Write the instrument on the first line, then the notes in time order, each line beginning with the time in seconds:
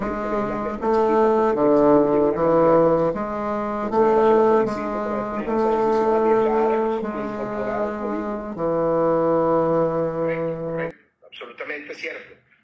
bassoon
0.00 G#3
0.81 A3
1.54 D3
2.34 E3
3.14 G#3
3.90 A3
4.65 G#3
5.46 A3
7.01 G#3
8.55 E3